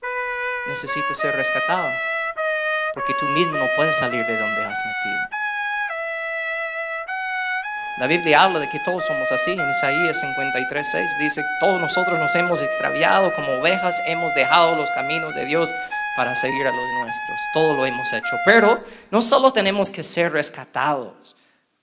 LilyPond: \new Staff \with { instrumentName = "trumpet" } { \time 4/4 \tempo 4 = 102 b'4. cis''8 dis''4 e''4 | dis''4 cis''4 dis''4 e''4 | fis''4 gis''4 e''2 | fis''4 gis''2~ gis''16 dis''8.~ |
dis''16 f''4 fis''4 gis''4 fis''8.~ | fis''16 f''4 dis''2 f''8.~ | f''2 fis''4 gis''4 | ais''4 gis''2 f''4 | }